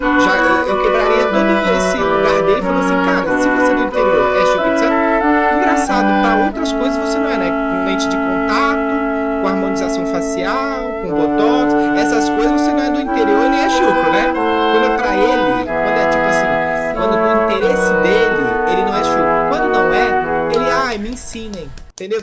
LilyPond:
<<
  \new Staff \with { instrumentName = "flute" } { \time 4/4 \tempo 4 = 92 b'8 cis''8 d''4 e''4 d''4 | cis''4 b'4 d''4 e''4 | fis''4 g''4 e''2~ | e''1~ |
e''4 fis''2. | g''2 fis''2 | e''2 cis''4 b'4 | a'4 gis'4 fis'4 gis'4 | }
  \new Staff \with { instrumentName = "oboe" } { \time 4/4 fis'4 b'2. | ais'4 fis'4 b'4. a'8~ | a'4 b'4 a'2~ | a'1~ |
a'1~ | a'4 b'4 c''4 b'4 | gis'2 e'4 fis'4~ | fis'4 e'4 fis'4. e'8 | }
  \new Staff \with { instrumentName = "clarinet" } { \time 4/4 d'8 e'8 fis'4 e'8 fis'8 g'4 | cis'4 d'4 fis'4 e'4 | d'8 cis'8 d'4 cis'2~ | cis'1~ |
cis'4 d'2. | e'2. dis'4 | b2 a4 fis4 | b1 | }
  \new Staff \with { instrumentName = "bassoon" } { \time 4/4 b4. a8 g8 fis8 e4 | fis4 b,4 b4 cis'4 | d'4 g4 a2~ | a1~ |
a4 d2 d'4 | cis'4 b4 a4 b4 | e2 a4 dis4~ | dis4 e4 dis4 e4 | }
>>